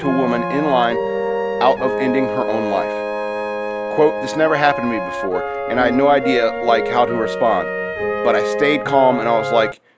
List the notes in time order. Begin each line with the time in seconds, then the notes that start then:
0.00 F3 F4 C#5 G#5
0.88 G3 A#3 A#5
1.76 G#3 D#4 C5 G#5
4.40 C#4 F4 C#5
5.30 G#4 F5
5.76 C4
6.20 A#3 A#4
6.66 G#3
7.07 F#3 D#5
7.96 G#3 G#4 C5
8.84 C#3 C#5 F5
9.27 C5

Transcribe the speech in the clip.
to a woman in line out of ending her own life. Quote, this never happened to me before, and I had no idea like how to respond. But I stayed calm and I was like,